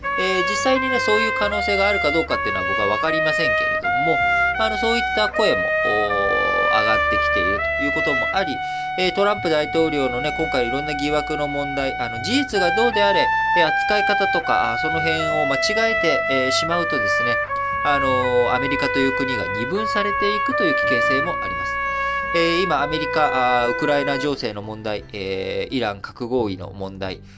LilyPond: \new Staff \with { instrumentName = "trumpet" } { \time 4/4 \tempo 4 = 79 cis''4 c''4 f''4 cis''4 | dis''4 f''4 fis''4 dis''4 | d''2 e''4 fis''4~ | fis''1~ |
fis''8 g''8 a''4 g''4 fis''4 | e''2 d''4 cis''4 | b'2 cis''4 d''4 | cis''2 b'2 | }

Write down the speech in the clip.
えー、実際にね、そういう可能性があるかどうかっていうのは僕はわかりませんけれども、あの、そういった声も、上がってきているということもあり、えー、トランプ大統領のね、今回いろんな疑惑の問題、あの、事実がどうであれ、えー、扱い方とか、その辺を間違えて、えー、しまうとですね、あの、アメリカという国が二分されていくという危険性もあります。えー、今、アメリカ、ウクライナ情勢の問題、えー、イラン核合意の問題、